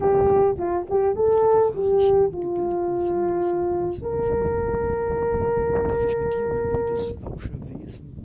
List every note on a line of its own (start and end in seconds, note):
0.00 0.57 G4
0.57 0.86 F4
0.89 1.15 G4
1.15 1.73 A4
1.74 2.32 G4
2.32 4.01 F4
4.01 7.19 A#4